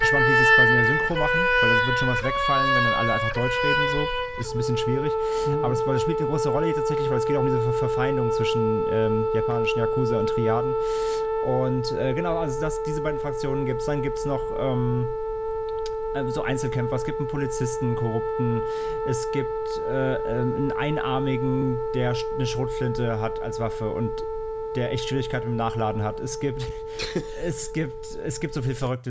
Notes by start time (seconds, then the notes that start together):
0.00 A4
1.14 B4
2.22 C#5
3.34 B4
4.44 A4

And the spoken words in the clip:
gespannt, wie sie es quasi in der Synchro machen, weil das wird schon was wegfallen, wenn dann alle einfach Deutsch reden so. Ist ein bisschen schwierig. Aber das, das spielt eine große Rolle hier tatsächlich, weil es geht auch um diese Ver Verfeindung zwischen ähm, japanischen Yakuza und Triaden. Und äh, genau, also das, diese beiden Fraktionen gibt's. Dann gibt's noch ähm, äh, so Einzelkämpfer, es gibt einen Polizisten, einen Korrupten, es gibt äh, ähm, einen Einarmigen, der eine Schrotflinte hat als Waffe und der echt Schwierigkeiten mit dem Nachladen hat. Es gibt, es gibt, es gibt so viele verrückte